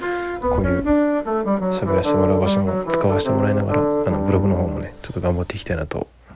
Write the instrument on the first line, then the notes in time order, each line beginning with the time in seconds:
bassoon
0.00 F4
0.40 B3
0.63 C#4
0.84 D4
1.25 A3
1.44 G3
1.60 F#3
1.85 E3
2.03 D3
2.43 G3
2.66 F#3
2.85 E3
3.07 D3
3.23 C3
3.67 D3
4.07 G2